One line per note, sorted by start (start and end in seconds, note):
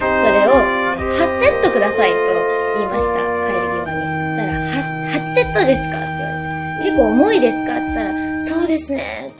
0.00 1.46 C4
0.00 0.48 D#4
0.00 0.96 G4
0.00 0.47 C5
0.47 0.97 F4
0.47 0.96 D5
0.97 1.94 G4
0.97 2.91 C5
0.97 2.90 D#5
1.48 1.92 A#3
1.92 2.89 A3
1.92 3.87 F4
2.90 3.86 A#3
2.90 8.70 A#4
2.90 3.85 D5
3.85 6.76 D#3
3.85 8.70 D#4
3.85 8.69 G5
6.79 8.70 D#4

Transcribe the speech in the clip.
それを、え8セットくださいと言いました。帰り際に。そしたら、8 セットですか？って言われて。結構重いですか？って言ったら、そうですね。